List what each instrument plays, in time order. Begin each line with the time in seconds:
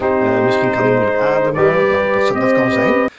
0.00 tuba C4, trombone D#4, horn G4, trumpet C5
0.78 tuba G#3, horn C5
1.54 tuba G3, trombone G4, horn B4, trumpet D5
2.33 tuba C4, horn C5, trumpet D#5
2.71 horn B4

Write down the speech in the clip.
eh, misschien kan hij moeilijk ademen. Nou, dat, dat kan zijn.